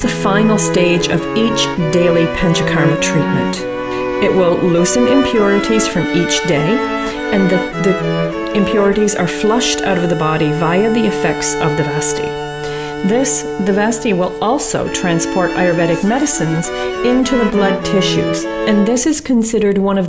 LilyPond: <<
  \new Staff \with { instrumentName = "violin" } { \time 4/4 \tempo 4 = 101 b'2 cis''4 d''4 | cis''2 b'2 | d''4 e''4 fis''4 e''4 | fis''4 e''8 d''8 cis''4 fis''4~ |
fis''1~ | fis''1~ | fis''4 a''2 fis''4~ | fis''4 e''8 d''8 cis''8 d''8 cis''4 | }
  \new Staff \with { instrumentName = "violin" } { \time 4/4 gis'2~ gis'8 ais'8 b'4~ | b'4 ais'4 fis'2 | b'4. a'2~ a'8~ | a'4 gis'4 a'2~ |
a'1~ | a'1~ | a'1 | d''8 cis''8 b'8 a'8 gis'4 a'4 | }
  \new Staff \with { instrumentName = "viola" } { \time 4/4 b4 e'2 fis'4 | g'8 e'8 cis'4 d'2 | fis'4 e'4 d'4 cis'4 | d'4 e'2 d'4~ |
d'1~ | d'1~ | d'4 e'2 d'8 e'8 | fis'4 b4 e'2 | }
  \new Staff \with { instrumentName = "cello" } { \time 4/4 e4. d8 cis4 b,4 | e4 fis4 b,2 | b4 cis'4 d'4 a4 | b4 e4 a4 d'4~ |
d'4 d2.~ | d1~ | d4 cis'4 d'8 cis'8 d'8 cis'8 | b8 a8 gis8 fis8 e4 a4 | }
>>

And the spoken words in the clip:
the final stage of each daily Panchakarma treatment. It will loosen impurities from each day, and the, the impurities are flushed out of the body via the effects of the Vasti. This, the Vasti, will also transport Ayurvedic medicines into the blood tissues, and this is considered one of